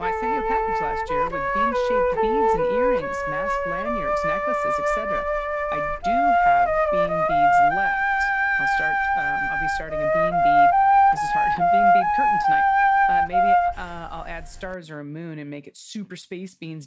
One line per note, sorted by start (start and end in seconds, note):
0.01 1.07 A4
1.07 1.29 B4
1.31 1.71 C#5
1.71 2.14 B4
2.15 2.56 A4
2.56 2.99 B4
3.00 3.84 C#5
3.84 5.99 D5
6.02 6.65 F5
6.65 6.86 D#5
6.86 7.07 D5
7.07 7.28 D#5
7.28 7.70 F5
7.70 9.84 G5
9.87 10.30 D#5
10.31 10.71 F5
10.71 11.14 G5
11.15 11.58 G#5
11.58 12.01 F5
12.01 12.43 G#5
12.43 13.29 G5
13.31 13.74 F5